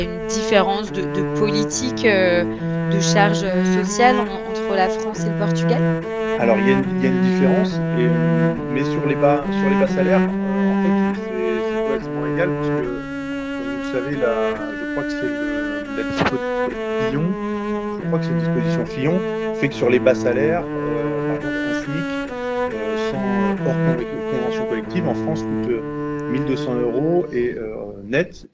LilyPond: \new Staff \with { instrumentName = "cello" } { \time 4/4 \tempo 4 = 70 a4 d4 a,4 e4 | fis8 gis8 a4 e4 a8 g8 | fis4 e4 d4 g8 fis8 | g4 a4 d4 cis'4~ |
cis'8 a8 d'4. cis'8 b8 a8 | gis4 e4 a4 a,4 | d4 d'8 cis'8 b8 a8 g8 e8 | a4 a,4 d2 | }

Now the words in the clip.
une différence de, politique euh, de charges sociales entre la France et le Portugal? Alors, il y, a une, différence, mais sur les bas, sur les bas salaires, en fait, c'est quasiment égal, puisque, comme vous le savez, je crois que c'est la disposition Fillon, je crois que c'est disposition Fillon, fait que sur les bas salaires, euh, par exemple, un SMIC euh, sans, euh, hors convention collective en France coûte 1200 euros et, net